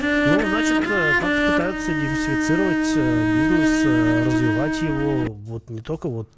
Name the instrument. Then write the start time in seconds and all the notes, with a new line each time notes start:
cello
0.00 D4
0.42 D#4
0.84 F4
1.22 D4
1.61 D#4